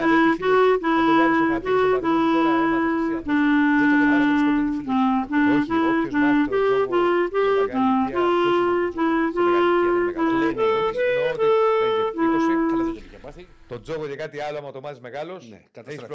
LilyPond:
\new Staff \with { instrumentName = "clarinet" } { \time 4/4 \tempo 4 = 148 e'4 fis'4 e'2 | fis'4 e'2. | d'1 | c'4 d'4 e'4 d'4 |
g'4 f'4 g'4 c'4 | f'2 e'4 f'4~ | f'4 e'4 a'4 b'4 | a'2 e'2 | }